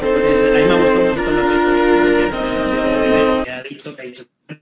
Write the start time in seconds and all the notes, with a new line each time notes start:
0.00 C4 D#4 A4 C5
1.15 D4 F4 A#4
2.31 C4 D#4 D#5
2.88 A4